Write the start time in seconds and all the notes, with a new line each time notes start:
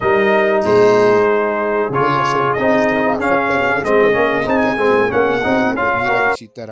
0.00 G3 D#4 A#4 D#5
0.63 G#3 G#4 C5
1.89 C#3 F4 C#5
2.52 D#5
2.58 C4 D#4
3.19 C#4 F5
3.83 G#3 C4 D#5
4.12 A#3 C#4
4.46 C4 D#4 G#5
4.77 G#3 C4
5.08 A#3 C#4 F#5
5.43 C4 D#4
5.74 C#4 F4 F5
6.05 F#4 A#4